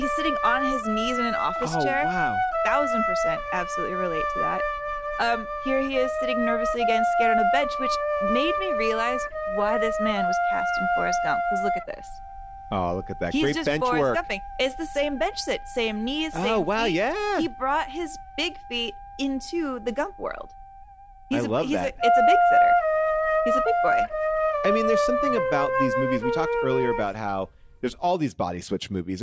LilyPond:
\new Staff \with { instrumentName = "flute" } { \time 4/4 \tempo 4 = 71 d''4 e''4 fis''4 e''4 | d''2. dis''4 | f''4 d''2 dis''4 | f''2 g''2~ |
g''1~ | g''1~ | g''2 f''4 dis''4 | f''8 dis''8 d''4 c''4 ais'4 | }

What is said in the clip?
He's sitting on his knees in an office oh chair wow thousand percent absolutely relate to that. Um, here he is sitting nervously again, scared on a bench, which made me realize why this man was cast in Forrest Gump. Because look at this. oh look at that He's great just bench Forrest work Gumping. It's the same bench sit, same knees, same Oh, wow, feet. yeah. He brought his big feet into the Gump world. I He's a, love he's that. A, it's a big sitter. He's a big boy. I mean, there's something about these movies. We talked earlier about how there's all these body switch movies.